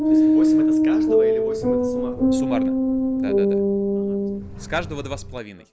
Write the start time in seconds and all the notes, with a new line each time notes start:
0.00 D#4
1.07 A3
1.62 B3
2.19 C4
3.27 G3